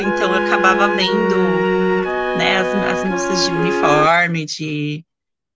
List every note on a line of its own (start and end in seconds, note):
0.00 1.01 G#3
0.00 1.03 F4
0.00 1.05 B4
0.00 1.00 G#5
1.00 2.03 F#3
1.00 3.07 F#4
1.00 2.05 A#4
1.00 2.02 A#5
2.03 3.05 B3
2.03 3.07 D#5
2.03 4.06 G#5
3.07 4.06 C#4
3.07 4.06 F4
3.07 3.55 C#5
3.55 4.06 G#4